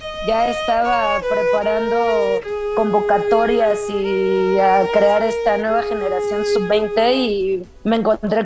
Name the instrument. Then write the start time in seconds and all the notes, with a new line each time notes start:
violin
0.00 D#5
0.84 C#5
1.22 B4
1.61 A#4
2.43 G#4
4.03 A#4
5.67 G#4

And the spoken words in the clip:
ya estaba preparando convocatorias y a crear esta nueva generación sub-20 y me encontré